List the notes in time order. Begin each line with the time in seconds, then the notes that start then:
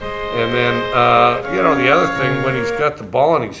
0.00 G#3 G#4 C5 D#5
1.42 C#4 C#5 F5
2.14 C#3 A#4
2.48 A#3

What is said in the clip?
And then, uh, you know, the other thing when he's got the ball in his